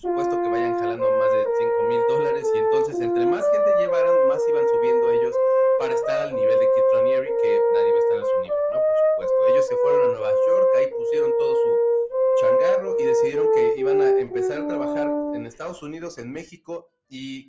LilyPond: \new Staff \with { instrumentName = "horn" } { \time 4/4 \tempo 4 = 124 f'2 c''4 ais'4~ | ais'4 a'4 f'4 d''4 | c''4 ais'2 c''4 | ais'8 dis''8 c''2 ais'4~ |
ais'4 c''8 d''8 dis''4 c''4 | b'4 c''4. ais'4.~ | ais'4 c''4. ais'4 a'8~ | a'8 g'4 fis'8 d'2 | }